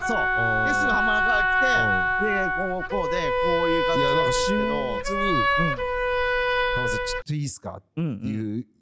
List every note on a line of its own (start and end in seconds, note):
0.00 2.89 F#4
2.89 5.04 B4
5.04 5.76 C#5
5.77 7.22 B4